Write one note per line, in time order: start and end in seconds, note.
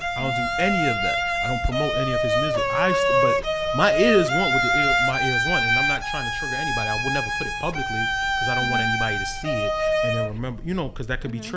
0.00 1.71 F5
1.71 2.56 D#5
2.56 3.41 C#5
3.43 4.28 D#5
4.28 5.12 F5
5.12 5.98 G5
6.01 7.73 G#5
7.74 9.44 G5
9.44 10.29 D#5